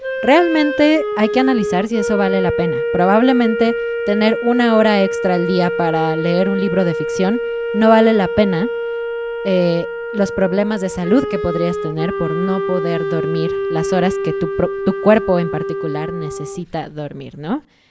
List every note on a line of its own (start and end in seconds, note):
0.00 0.94 C5
0.94 1.87 G#4
1.89 11.02 A#4
11.02 11.95 G#4
11.95 16.64 G4